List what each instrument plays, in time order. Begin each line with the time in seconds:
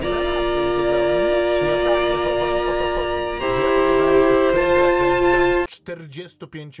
0.00 cello A#3, viola F4, violin D5 A#5
3.39 cello E4, viola G4, violin C5
4.53 viola F4, cello F4, violin A5